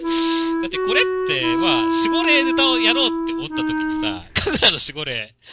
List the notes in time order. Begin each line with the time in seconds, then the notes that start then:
0.00 E4
0.70 F#4
1.39 E4
3.47 D#4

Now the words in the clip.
だってこれって、まあ、守護霊ネタをやろうって思った時にさ、神楽の守護霊、